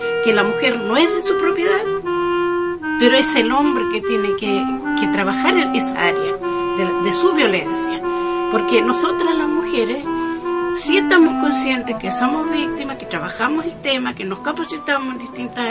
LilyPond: \new Staff \with { instrumentName = "clarinet" } { \time 4/4 \tempo 4 = 150 ais'2~ ais'8 gis'8 g'4 | gis'8 g'8 f'2 dis'4~ | dis'4 f'4 g'4 c'4 | d'4 c'2 g'4 |
f'2. e'4 | f'1~ | f'4 e'4 f'4 d'4 | c'4. b16 a16 b4 e'4 | }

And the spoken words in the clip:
que la mujer no es de su propiedad, pero es el hombre que tiene que, que trabajar esa área de, de su violencia. Porque nosotras las mujeres sí estamos conscientes que somos víctimas, que trabajamos el tema, que nos capacitamos en distintas